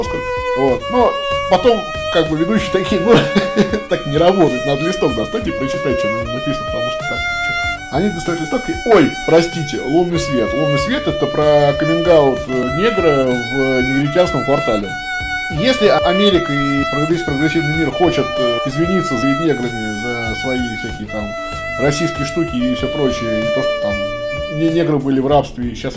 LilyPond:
\new Staff \with { instrumentName = "violin" } { \time 4/4 \tempo 4 = 77 b'4 cis''4 dis''4 cis''4~ | cis''4 dis''2 cis''4 | dis''4 f''4 fis''2~ | fis''4 cis''4 d''2 |
e''4 fis''4 e''4 fis''4 | d''4 e''4 fis''4 d''4 | e''4 fis''2 e''4~ | e''4 d''2. | }